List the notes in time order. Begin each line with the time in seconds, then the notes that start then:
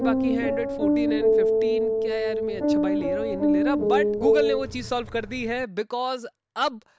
0.00 C4
0.42 C#4
0.79 D4
1.19 A3
2.60 D4
3.00 C#4
3.39 D4
3.79 G#3
4.20 A3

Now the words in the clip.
बाकी हैं एंड्रॉइड फोर्टीन एंड फिफ्टीन क्या यार मैं अच्छा भाई ले रहा हूँ, ये नहीं ले रहा बट गूगल ने वो चीज़ सॉल्व कर दी है बिकॉज़ अब